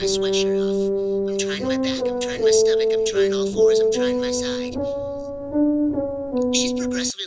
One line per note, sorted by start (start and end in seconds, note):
0.00 1.58 G3
1.60 1.97 C4
1.97 2.37 B3
2.38 3.13 A3
3.13 3.52 G3
3.56 3.94 A3
3.94 4.73 B3
4.74 5.52 C#4
5.52 5.91 D4
5.93 6.32 C#4
6.32 7.10 B3